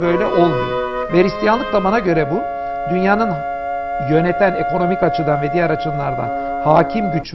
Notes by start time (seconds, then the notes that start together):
0.00 B3 F#4 B4 D#5
1.04 G#3 G#4 C5
2.06 C#4 C#5 F5
6.20 C#3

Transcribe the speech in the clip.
böyle olmuyor. Ve Hristiyanlık da bana göre bu. Dünyanın yöneten ekonomik açıdan ve diğer açılardan hakim güç